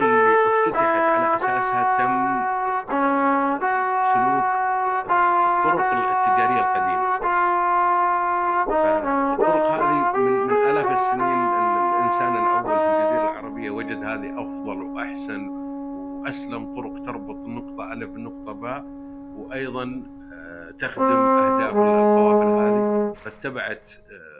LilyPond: \new Staff \with { instrumentName = "trombone" } { \time 4/4 \tempo 4 = 83 a'4 e'4 fis'2 | cis'4 fis'2 f'4 | fis'2 f'2 | dis'8 cis'8 dis'8 f'8 g'8 gis'8 fis'8 f'8~ |
f'4. dis'4 cis'4.~ | cis'1~ | cis'1~ | cis'4 c'4 gis2 | }